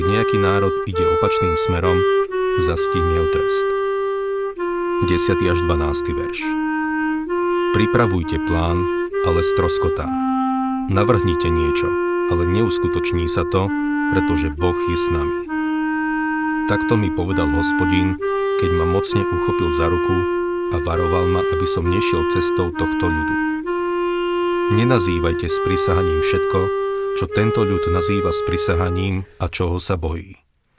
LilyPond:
\new Staff \with { instrumentName = "clarinet" } { \time 4/4 \tempo 4 = 66 g'4 a'4 g'8 fis'8 g'4~ | g'4 f'2 dis'4 | f'4 dis'8 f'8 g'4 c'4 | f'2. d'4 |
f'4 dis'2 d'4 | g'4 f'2 g'4 | f'4 dis'4 f'2 | g'2 gis'2 | }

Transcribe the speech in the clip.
nejaký národ ide opačným smerom, zastihne ho trest. 10. až 12. verš Pripravujte plán, ale stroskotá. Navrhnite niečo, ale neuskutoční sa to, pretože Boh je s nami. Takto mi povedal hospodín, keď ma mocne uchopil za ruku a varoval ma, aby som nešiel cestou tohto ľudu. Nenazývajte s prisahaním všetko, čo tento ľud nazýva s prisahaním a čoho sa bojí.